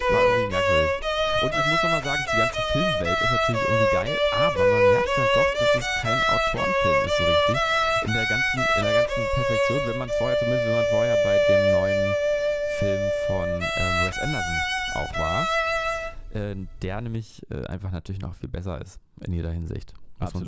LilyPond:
\new Staff \with { instrumentName = "violin" } { \time 4/4 \tempo 4 = 119 b'4 cis''4 dis''4 e''4 | fis''8 e''8 dis''4 e''4 cis''4 | d''4 b'4 cis''4 d''8 fis''8 | e''4 cis''4 d''4 e''4 |
fis''4 e''8 d''8 cis''2 | d''1~ | d''2. e''4 | fis''2 e''2 | }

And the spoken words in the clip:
War Ja. irgendwie merkwürdig. Und Weißt- ich muss nochmal sagen, die ganze Filmwelt ist natürlich irgendwie geil, aber man merkt dann doch, dass es kein Autorenfilm ist so richtig. In der ganzen, in der ganzen Perfektion, wenn man vorher, zumindest wenn man vorher bei dem neuen Film von ähm, Wes Anderson auch war, äh, der nämlich äh, einfach natürlich noch viel besser ist in jeder Hinsicht, muss Absolut.